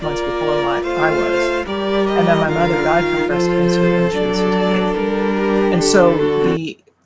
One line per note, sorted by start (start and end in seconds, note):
0.00 0.82 A#3
0.00 1.66 F4
0.00 0.82 A#4
0.00 0.83 D5
0.82 1.64 A3
0.82 1.65 C5
0.82 1.65 F5
1.65 2.47 G3
1.65 2.45 G4
1.65 3.29 A#4
1.65 2.06 D5
2.06 2.47 D#5
2.45 2.88 D3
2.45 4.09 F4
2.45 3.30 F5
2.89 3.29 D#3
3.29 4.11 F3
3.29 5.34 A4
3.29 4.13 C5
4.12 4.94 F#3
4.12 6.39 D4
4.12 4.93 D5
4.93 5.75 G3
4.93 5.76 A#4
5.36 6.18 G4
5.75 6.57 D3
5.75 6.57 A4
6.19 6.57 F#4
6.40 6.57 C4